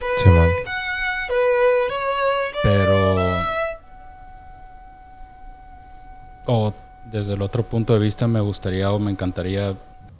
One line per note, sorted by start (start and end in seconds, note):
0.01 0.64 B4
0.65 1.29 F#5
1.29 1.89 B4
1.89 2.52 C#5
2.53 3.16 D5
3.16 3.79 E5
3.79 10.09 F#5